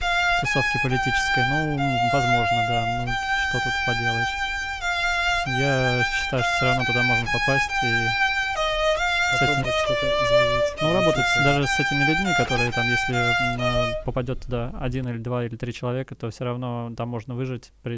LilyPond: \new Staff \with { instrumentName = "violin" } { \time 4/4 \tempo 4 = 137 f''4 gis''4 g''2 | f''2. g''4~ | g''2. f''4~ | f''8 g''2 f''4 g''8~ |
g''8 gis''4 g''2 dis''8~ | dis''8 f''4. dis''8 d''4.~ | d''8 dis''4 f''4 g''4. | f''8 g''16 gis''16 g''4 f''4 dis''4 | }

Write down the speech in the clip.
тусовки политической, ну, возможно, да, ну, что тут поделаешь. Я считаю, что все равно туда можно попасть и Попробовать этим... что-то изменить. Ну, работать сторону. даже с этими людьми, которые там, если попадет туда один или два или три человека, то все равно там можно выжить, при